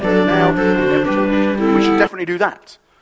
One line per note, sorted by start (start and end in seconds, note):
0.00 0.28 F#3
0.00 1.58 D4
0.00 0.28 A4
0.00 0.52 D5
0.28 0.55 E3
0.28 0.54 G4
0.54 0.79 F#3
0.54 0.78 A4
0.54 1.05 C5
0.78 1.05 D3
0.78 1.03 F#4
1.05 2.07 G3
1.05 1.30 G4
1.05 1.57 B4
1.30 1.55 D4
1.58 1.81 C4
1.58 2.07 E4
1.58 2.07 A4
1.81 2.07 B3